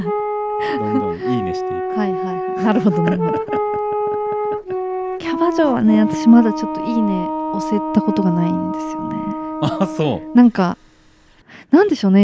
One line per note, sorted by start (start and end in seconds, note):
0.00 1.15 G#4
1.16 2.86 F#4
2.86 3.15 G#4
3.16 3.44 A4
3.44 4.59 G#4
4.63 5.19 F#4
5.19 5.76 E4
5.80 10.42 D#4